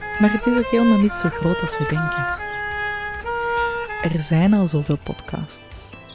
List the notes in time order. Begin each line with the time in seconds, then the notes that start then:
0.00 G#4
0.41 A#4
0.61 C5
1.08 F4
1.31 A#4
1.71 A4
1.94 F4
2.38 G#4
3.24 A#4
3.88 G#4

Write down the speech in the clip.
Maar het is ook helemaal niet zo groot als we denken. Er zijn al zoveel podcasts.